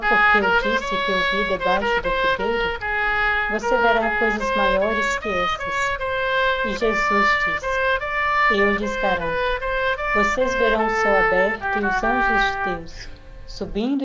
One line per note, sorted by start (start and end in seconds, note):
0.01 0.41 G#4
0.41 0.61 A#4
0.61 0.80 C5
0.80 1.59 C#5
1.59 1.79 C5
1.81 2.01 A#4
2.03 2.38 C5
2.38 2.78 A#4
2.80 3.60 G#4
3.62 4.00 A#4
4.00 4.39 G#4
4.39 4.79 C5
4.80 5.20 C#5
5.21 5.59 D#5
5.59 5.99 C#5
5.99 6.79 C5
6.80 7.60 D5
7.62 8.00 C5
8.00 8.80 D5
8.81 9.19 C5
9.19 9.59 B4
9.60 9.97 C5
9.97 10.37 D5
10.39 10.77 C5
10.77 11.57 A4
11.60 11.80 G4
11.82 12.01 F#4
12.01 12.81 G4